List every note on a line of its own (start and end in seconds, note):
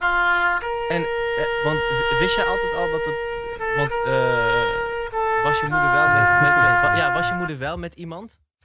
0.00 0.60 F4
0.61 3.59 A#4
3.59 3.89 A4
3.90 5.10 A#4
5.12 5.70 A4
5.70 7.50 F4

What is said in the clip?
En, eh, want wist jij altijd al dat het... want was je moeder wel met... met- ja, was je moeder wel met iemand?